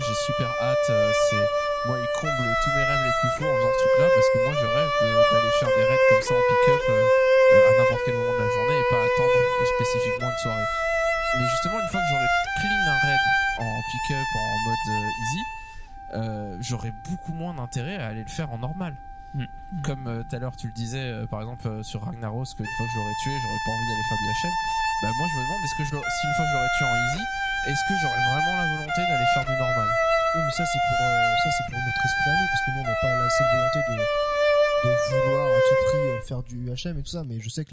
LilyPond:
\new Staff \with { instrumentName = "violin" } { \time 4/4 \tempo 4 = 53 d''2 e''4 c''4 | d''4 c''8 b'8 c''4 b'4~ | b'4 e''4. f''8 g''4 | a''2 g''2~ |
g''1 | a''2. f''4 | g''4. f''8 e''4 f''4 | g''4 e''4 d''4 c''4 | }